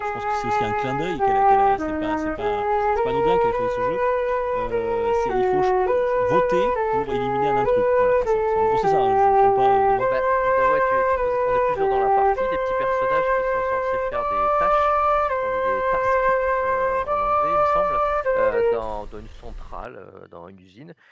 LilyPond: \new Staff \with { instrumentName = "flute" } { \time 4/4 \tempo 4 = 102 gis'2 g'4 dis'4 | gis'4 ais'4 b'2 | ais'4 fis'4 b'4. a'8 | gis'4 b'4 a'4 g'4~ |
g'4 c''2 b'4 | g'4 c''2. | d''2 c''2~ | c''4 d''2 c''8 ais'8 | }